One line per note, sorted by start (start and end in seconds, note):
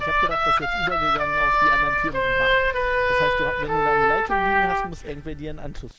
0.00 0.29 D5
0.29 0.60 E5
0.61 0.90 F5
0.90 1.19 E5
1.19 2.11 D5
2.13 2.74 C5
2.74 3.65 B4
3.68 4.29 A4
4.29 4.90 G4